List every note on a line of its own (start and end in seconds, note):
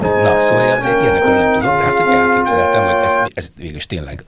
0.00 0.82 G#3
0.00 0.78 D#4
0.00 0.81 C5
0.00 0.83 G#5
0.78 1.22 A#3
0.78 1.19 C#4
0.78 1.64 A#4
0.78 1.61 G5
1.22 1.63 C4
1.22 1.64 D#4
1.61 2.04 C#4
1.61 3.28 F4
1.61 2.47 G#4
1.61 2.43 F5
2.05 2.47 C4
2.45 3.28 A#3
2.45 3.28 C#5
2.45 3.27 G5